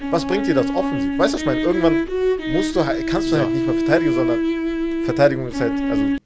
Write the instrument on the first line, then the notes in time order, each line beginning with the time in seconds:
viola
0.00 C#4
1.36 D#4
1.71 E4
2.07 F#4
2.38 D#4
2.73 E4
5.52 C#4